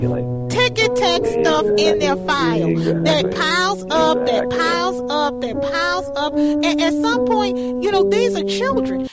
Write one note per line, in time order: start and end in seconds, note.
0.00 0.79 B2
0.80 1.19 B3
1.21 1.58 A#3
1.58 1.97 G#3
2.00 2.38 F#3
2.38 3.17 E3
3.17 3.94 F#3
3.94 5.52 B3
5.53 6.32 C#4
6.32 7.11 D4
7.12 7.91 B3
7.91 8.70 G3
8.71 9.07 C4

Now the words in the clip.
be like ticket tech stuff in their file that exactly. piles up, that piles up, that piles up. And at some point, you know, these are children.